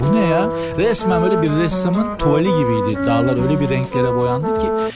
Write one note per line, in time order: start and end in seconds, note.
0.00 0.97 E3
0.98 1.46 A3
1.46 1.70 G#3
1.70 1.93 F#3
1.93 2.17 G#3
2.17 2.42 E3
2.43 2.92 B3
2.92 3.37 C#4
3.37 3.86 F#3
3.90 4.39 B3
4.41 4.90 A3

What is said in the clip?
Bu ne ya? Resmen böyle bir ressamın tuvali gibiydi. Dağlar öyle bir renklere boyandı ki